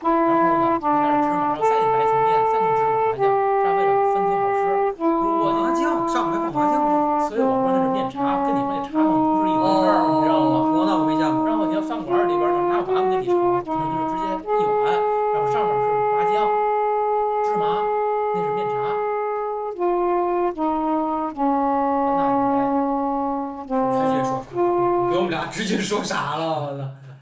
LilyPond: \new Staff \with { instrumentName = "saxophone" } { \time 4/4 \tempo 4 = 76 e'4 d'4 a'2 | g'2~ g'16 e'4.~ e'16~ | e'16 d'4 c'4 cis'4 dis'8.~ | dis'2.~ dis'16 f'8.~ |
f'16 fis'8 f'8 dis'4 gis'4.~ gis'16~ | gis'1~ | gis'4 f'4 dis'4 cis'4~ | cis'2 c'4 f'4 | }